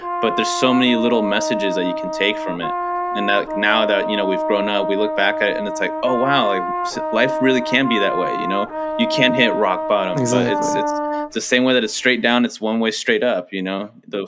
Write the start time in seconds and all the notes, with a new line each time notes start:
0.00 F4
0.85 D#4
2.60 F4
3.45 D#4
6.05 F4
6.93 D#4
7.80 F4
8.68 D#4
10.43 D4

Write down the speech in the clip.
but there's so many little messages that you can take from it and that now that you know we've grown up we look back at it and it's like oh wow like life really can be that way you know you can't hit rock bottom but it's Exactly. it's it's the same way that it's straight down it's one way straight up you know the